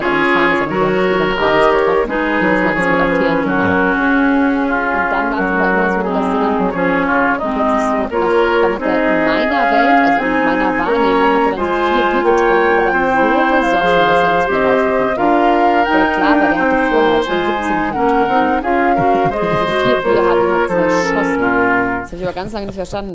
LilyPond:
<<
  \new Staff \with { instrumentName = "flute" } { \time 4/4 \tempo 4 = 87 cis''2 dis''8 cis''8 b'4 | cis''8 b'8 ais'8. gis'2 ais'16~ | ais'8. gis'4 cis''4 dis''4 cis''16~ | cis''8. dis''4 f''4 gis''4 ais''16~ |
ais''8. gis''4 g''2 f''16~ | f''4 dis''4 f''4 g''4~ | g''4 gis''4 fis''4 f''4 | dis''4 cis''4 c''8 ais'4. | }
  \new Staff \with { instrumentName = "oboe" } { \time 4/4 gis'4 ais'2 gis'4~ | gis'4 fis'4.~ fis'16 f'4 fis'16~ | fis'8. dis'4 gis'8 f'8 dis'4 ais'16~ | ais'8. gis'2. cis''16~ |
cis''8. c''4 cis''4 c''4~ c''16~ | c''2 ais'2 | c''2 ais'4 gis'8 ais'8 | c''4. ais'8 a'4 f'4 | }
  \new Staff \with { instrumentName = "clarinet" } { \time 4/4 f'4 fis'4 g'4 dis'4 | cis'1~ | cis'8. c'4 cis'4 c'4 f'16~ | f'8. dis'4 cis'4 dis'4 cis'16~ |
cis'8. f'2~ f'16 e'4 | gis'4 g'4 f'4 dis'4~ | dis'4 f'8 dis'8 cis'8 dis'8 f'8 fis'8 | gis'8 fis'8 f'4 dis'8 cis'4. | }
  \new Staff \with { instrumentName = "bassoon" } { \time 4/4 cis'4 fis4 dis4 gis8 fis8 | f4 fis8. cis'2 fis16~ | fis4~ fis16 gis16 fis16 f8 cis8 gis4 ais16~ | ais8. c'4 cis'4 c'4 ais16~ |
ais8. gis4 ais4 c'4~ c'16 | f4 c'4 d'4 dis'8 d'8 | c'8 ais8 gis4 ais8 c'8 cis'4 | gis4 ais4 f4 ais,4 | }
>>